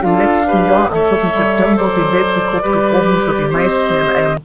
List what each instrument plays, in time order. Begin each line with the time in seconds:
0.00 bassoon D4, clarinet F4, oboe A4, flute F5
0.46 clarinet G4, oboe B4
0.88 bassoon A3, clarinet A4, flute E5
0.94 oboe C#5
1.33 bassoon G3
1.76 bassoon F#3, oboe C5, flute D5
2.62 bassoon G3, clarinet G4, oboe B4
3.49 bassoon C4, oboe C5, flute D#5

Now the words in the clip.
im letzten Jahr am 4. September den Weltrekord gebrochen für die meisten in einem